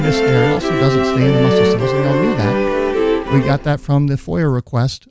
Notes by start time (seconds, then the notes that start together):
0.00 C4 A4 F5
0.06 A3
0.33 B3 D4
0.60 C4 E4 G4 E5
0.88 C4
1.19 F#3 A4 D5
1.54 A3
1.77 D3 D4 G4 C5
2.10 F#4
2.37 G3 G4 B4
2.68 A3
2.93 C4 E4 A4
3.25 A3 C4 B4
3.41 C5